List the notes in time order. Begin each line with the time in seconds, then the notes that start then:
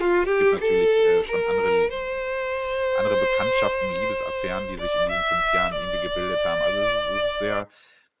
0.00 F4
0.25 G4
0.60 A4
1.27 A#4
1.89 C5
4.78 D5
5.08 E5
5.71 D5